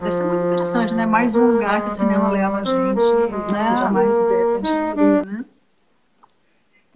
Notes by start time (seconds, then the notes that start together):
0.00 F3
1.32 A#3
1.63 G#3
1.97 G3
2.63 C4
2.95 A#3
3.30 G#3
3.93 A#3
4.62 D#4
4.95 D4